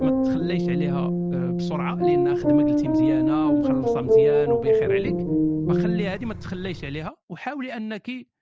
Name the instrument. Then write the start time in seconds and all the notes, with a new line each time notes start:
tuba
0.00 C4
0.40 F3
2.00 F4
2.43 D4
2.84 D#4
3.44 D4
3.62 C4
3.83 A#3
4.07 A3
4.45 A#3
4.64 A3
4.84 G3
5.05 F3
5.26 D#3
5.65 F3